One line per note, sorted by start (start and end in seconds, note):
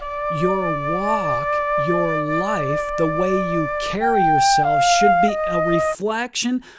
0.00 3.96 D5
3.99 4.64 G5
4.64 5.27 F5
5.27 5.93 D#5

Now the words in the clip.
your walk, your life, the way you carry yourself should be a reflection